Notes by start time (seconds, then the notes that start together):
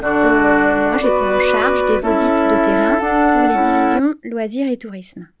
0.00 D3 D4 F#4 D5
1.00 B3 F#4 B4
2.01 C#4 E4 A4 E5
2.99 D4 F#5
3.52 C#4 E4